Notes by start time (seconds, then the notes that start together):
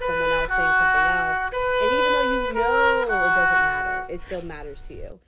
0.00 B4
0.48 F#4
1.52 B4
2.54 A#4
3.08 F#4